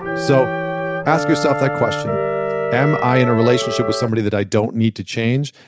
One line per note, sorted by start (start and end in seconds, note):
0.00 1.04 E3
0.00 1.02 G4
0.00 1.05 C#5
0.00 1.06 G5
1.04 2.06 D3
1.04 2.06 A4
1.04 3.08 D5
1.04 2.06 F5
2.06 3.06 G3
2.06 3.05 A#4
2.06 4.08 E5
3.05 4.07 A3
3.05 3.56 A4
3.05 4.08 C#5
3.60 4.08 G4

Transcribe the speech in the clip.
So ask yourself that question am I in a relationship with somebody that I don't need to change?